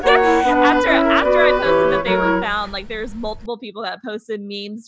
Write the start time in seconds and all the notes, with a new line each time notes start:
0.00 A#3 F#4 C#5 F#5
0.22 E4
0.42 B3 D4 B4
0.82 C#4 E4 E5
1.04 A#4
1.20 B3 F#4 B4 D5
1.61 E3 G4 C#5
2.04 F#3 F#4 A#4
2.20 E4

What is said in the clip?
after after I posted that they were found, like there's multiple people that posted memes